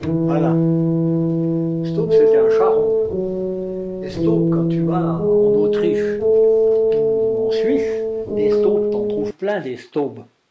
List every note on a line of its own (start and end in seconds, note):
0.02 2.05 E3
2.05 3.09 A3
3.11 4.14 F#3
4.16 5.17 E3
5.17 6.19 G#3
6.19 8.26 A3
8.29 9.31 G#3